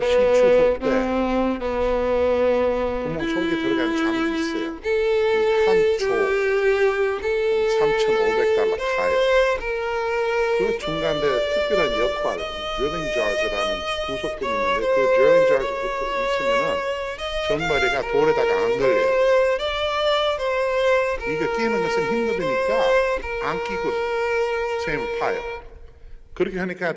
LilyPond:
\new Staff \with { instrumentName = "violin" } { \time 4/4 \tempo 4 = 75 b4 c'4 b2 | e'2 a'4. g'8~ | g'4 a'2 c''4 | ais'4. d''2 dis''8~ |
dis''2 cis''8 c''4 cis''8~ | cis''4. dis''8 f''8 ais'4 c''8~ | c''8 d''4 c''4 ais'4. | c''4 ais'2. | }